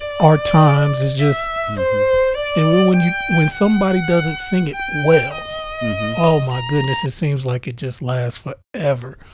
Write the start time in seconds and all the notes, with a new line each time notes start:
0.00 D5
1.18 E5
1.76 C5
2.34 D5
2.92 G5
3.51 F#5
4.72 G5
5.30 D#5
6.50 A#5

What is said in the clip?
our times. It's just Mm-hmm. and when, when you when somebody doesn't sing it well, Mm-hmm. oh my goodness, it seems like it just lasts forever.